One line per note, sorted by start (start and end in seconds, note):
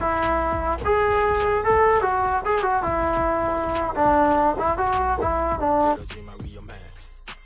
0.00 0.80 E4
0.84 1.64 G#4
1.64 2.01 A4
2.01 2.42 F#4
2.45 2.62 G#4
2.62 2.82 F#4
2.82 3.94 E4
3.95 4.56 D4
4.58 4.77 E4
4.77 5.18 F#4
5.20 5.59 E4
5.59 5.96 D4